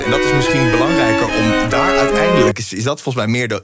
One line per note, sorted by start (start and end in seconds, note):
0.00 0.45 D#4
0.00 0.43 F#4
0.00 0.83 B4
0.00 0.45 F#5
0.43 1.26 E4
0.43 0.65 E4
0.43 0.86 G#5
0.65 0.85 D#4
0.85 1.26 C#4
0.85 1.27 C#5
0.85 1.28 A5
1.27 1.70 C4
1.27 1.68 D#4
1.27 1.69 D#5
1.27 1.47 G#5
1.47 1.68 F#5
1.70 2.11 C#4
1.70 2.32 G#4
1.70 2.11 C#5
1.70 2.11 E5
2.11 2.51 G#3
2.11 2.51 C5
2.11 2.51 D#5
2.32 2.51 F#4